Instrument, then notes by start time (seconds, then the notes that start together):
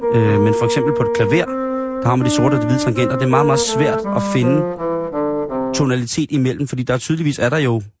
bassoon
0.00 A#3
1.44 C4
2.20 D4
2.94 C4
3.29 A#3
3.66 A3
4.03 G3
4.40 F3
4.76 E3
5.11 D3
5.47 C3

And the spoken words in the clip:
Øh, men for eksempel på et klaver, der har man de sorte og de hvide tangenter. Det er meget, meget svært at finde tonalitet imellem, fordi der tydeligvis er der jo